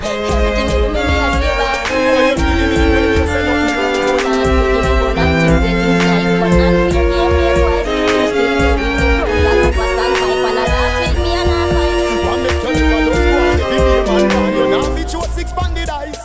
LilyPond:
<<
  \new Staff \with { instrumentName = "violin" } { \time 4/4 \tempo 4 = 128 dis''2 f''4 g''4 | gis''4 g''2 f''4~ | f''4 e''2 g''8. f''16~ | f''4.~ f''16 c''4 cis''4~ cis''16~ |
cis''8. dis''4 f''4 g''4 gis''16~ | gis''8. ais''2 gis''4 ais''16~ | ais''2. g''4 | f''4 dis''4 d''8 c''4. | }
  \new Staff \with { instrumentName = "violin" } { \time 4/4 c''2 cis''2 | c''4 ais'8 a'2~ a'8 | g'1 | a'2~ a'8. ais'4~ ais'16~ |
ais'8. gis'2 ais'4 gis'16~ | gis'8. cis''8 b'8 dis''2 d''16~ | d''2. ais'4~ | ais'8 b'8 c''4 b'4 g'4 | }
  \new Staff \with { instrumentName = "viola" } { \time 4/4 gis'2. ais'4 | dis'4 e'2 d'4~ | d'4 c'2.~ | c'4.~ c'16 f'2~ f'16~ |
f'8. dis'4 cis'2 dis'16~ | dis'16 f'8 fis'2 b'4 f'16~ | f'2. dis'4 | f'4 g'4 f'8 dis'4. | }
  \new Staff \with { instrumentName = "cello" } { \time 4/4 gis2 cis'4 ais4 | c'4 cis'2 d'4 | b4 c'2 e4 | f2~ f8. ais4~ ais16~ |
ais8. c'4 cis'4 ais4 b16~ | b8. ais4 b2 ais16~ | ais2. dis'4 | d'4 c'4 g4 c4 | }
>>